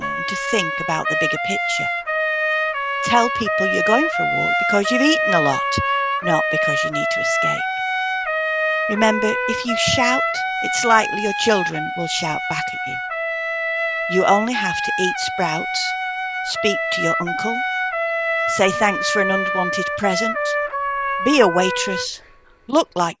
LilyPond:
\new Staff \with { instrumentName = "trumpet" } { \time 4/4 \tempo 4 = 87 cis''4. dis''8 f''4 dis''4 | cis''4 dis''4 f''4 dis''4 | cis''4 dis''4 e''4 fis''4 | dis''4 b'4 e''4 fis''4 |
gis''4 fis''2 e''4~ | e''4 gis''4 fis''2 | e''4 fis''4 e''4 d''4~ | d''4 e''8 d''8 cis''4 b'4 | }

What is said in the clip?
and to think about the bigger picture. Tell people you're going for a walk because you've eaten a lot, not because you need to escape. Remember, if you shout, it's likely your children will shout back at you. You only have to eat sprouts, speak to your uncle, say thanks for an unwanted present, be a waitress, look like